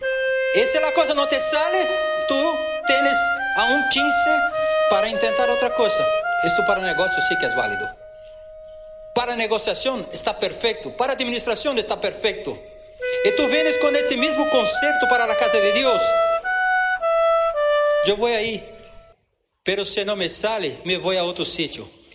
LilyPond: \new Staff \with { instrumentName = "clarinet" } { \time 4/4 \tempo 4 = 106 c''2 dis''2~ | dis''4 f''4 g''4 f''4 | dis''4 cis''4 dis''4 f''4 | fis''2 dis''2~ |
dis''1~ | dis''2. b'4~ | b'4 dis''4 fis''4 d''4 | e''4 fis''4 e''4 d''4 | }